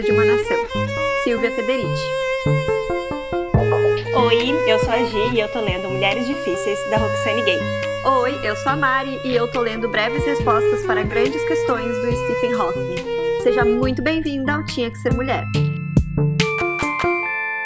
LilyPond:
\new Staff \with { instrumentName = "violin" } { \time 4/4 \tempo 4 = 138 gis'4 ais'8 c''8 cis''4 c''4~ | c''1~ | c''16 gis'4 ais'4 b'4 ais'8 b'16~ | b'16 cis''2.~ cis''8.~ |
cis''1~ | cis''2~ cis''8 b'8 ais'4 | gis'4 fis'8 gis'8 ais'4 b'4~ | b'2 ais'4 gis'4 | }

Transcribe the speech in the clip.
de uma nação. Silvia Federici. Oi, eu sou a Gi e eu tô lendo Mulheres Difíceis, da Roxane Gay. Oi, eu sou a Mari e eu tô lendo breves respostas para grandes questões do Stephen Hawking. Seja muito bem-vinda ao Tinha que Ser Mulher.